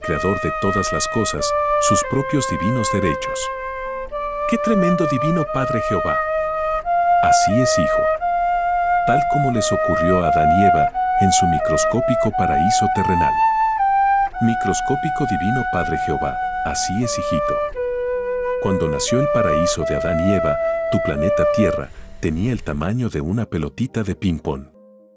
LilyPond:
\new Staff \with { instrumentName = "flute" } { \time 4/4 \tempo 4 = 88 dis''2 d''4 c''4~ | c''2 d''2 | dis''2 f''4 dis''4 | f''2 dis''4 f''4 |
fis''4 dis''8 e''8 fis''4 a''4~ | a''16 g''8. fis''2.~ | fis''4 d''4 b'2 | d''4 e''2 d''4 | }